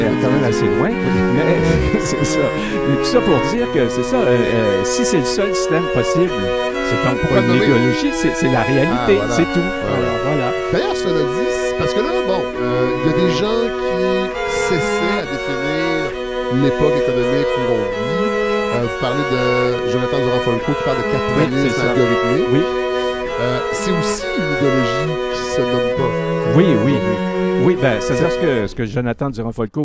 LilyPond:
<<
  \new Staff \with { instrumentName = "violin" } { \time 4/4 \tempo 4 = 67 gis'4 ais'4 c''4 cis''4 | dis''2 cis''4 dis''8 e''8 | fis''4 gis''4 fis''4 e''4 | dis''2 b'4 dis''4 |
f''4 fis''4 dis''2 | e''4 fis''4 dis''4 e''4 | fis''8 e''8 dis''4 e''4 fis''8 e''8 | dis''4 cis''2 dis''4 | }
  \new Staff \with { instrumentName = "violin" } { \time 4/4 dis'8 f'8 fis'2 gis'8 ais'8 | b'2 cis''4 b'4~ | b'2 cis''2 | b'2 fis'4 b'4~ |
b'4 cis''4 b'2~ | b'4 cis''4 b'2 | cis''4 b'2 cis''4 | b'2 ais'4 b'4 | }
  \new Staff \with { instrumentName = "viola" } { \time 4/4 b4 cis'4 dis'4 e'4 | fis'1~ | fis'4 e'4 cis'4 fis'4~ | fis'2 dis'4 fis'4 |
gis'4 fis'2. | gis'4 fis'2 gis'4 | fis'2 gis'4 fis'4~ | fis'4 gis'4 fis'2 | }
  \new Staff \with { instrumentName = "cello" } { \time 4/4 gis4 fis8 e8 dis4 cis4 | b,4 b4 ais4 b8 cis'8 | dis'4 e'4 ais2 | b2 b,4 b4 |
ais8 gis8 ais4 b4 ais4 | gis4 ais4 b4 ais8 gis8 | ais4 b4 ais8 gis8 ais4 | b4 e4 fis4 b4 | }
>>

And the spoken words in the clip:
est quand même assez loin. Oui. Mais c'est ça. Mais tout ça pour dire que c'est ça. euh, euh, si c'est le seul système possible, c'est donc Pourquoi pas une le idéologie, c'est la réalité, Ah, voilà. c'est tout. Ouais, Alors ouais. voilà. D'ailleurs, cela dit, parce que là, bon, euh, il y a des gens qui s'essaient à définir l'époque économique où on vit. Euh, vous parlez de Jonathan Durand-Folco qui parle de capitalisme algorithmique. Oui. Euh, c'est aussi une idéologie qui se nomme pas Oui, oui. Oui, ben, c'est-à-dire C'est- ce que, ce que Jonathan Durand-Folco